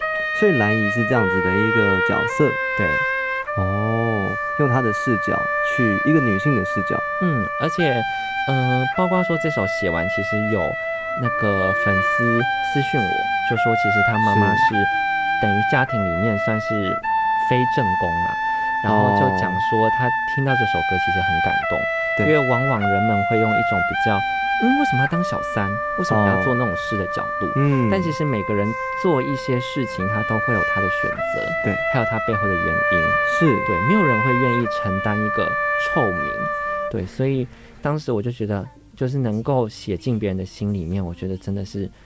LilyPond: \new Staff \with { instrumentName = "trumpet" } { \time 4/4 \tempo 4 = 52 dis''4 ais'4 c''4 d''4~ | d''2~ d''8. g''4 e''16~ | e''4.~ e''16 d''4 g''4 f''16~ | f''16 a''8 g''4 e''4 a''4~ a''16~ |
a''4.~ a''16 g''4 e''4 f''16~ | f''8. g''4 d''2~ d''16 | c''2 d''4 e''4 | d''4 c''4 d''2 | }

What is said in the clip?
所以兰姨是这样子的一个角色。对，哦，用她的视角去一个女性的视角，嗯，而且，嗯、包括说这首写完，其实有那个粉丝私讯我，就说其实他妈妈是等于家庭里面算是非正宫啦。然后就讲说，他听到这首歌其实很感动，对。因为往往人们会用一种比较，嗯，为什么要当小三？为什么要哦。做那种事的角度？嗯。但其实每个人做一些事情，他都会有他的选择，对，还有他背后的原因，是。对，没有人会愿意承担一个臭名，对，所以当时我就觉得，就是能够写进别人的心里面，我觉得真的是